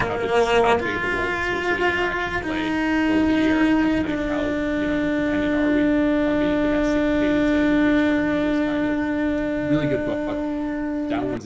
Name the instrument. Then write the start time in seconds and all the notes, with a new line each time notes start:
cello
0.00 A#3
0.79 F4
2.43 D#4
4.07 D4